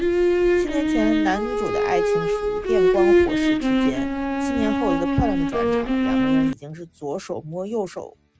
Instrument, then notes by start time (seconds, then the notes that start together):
viola
0.00 F4
0.68 D#4
1.33 G#4
2.64 F#4
2.95 F4
3.27 D#4
3.60 C4
3.94 C#4
5.52 A#3
5.87 C4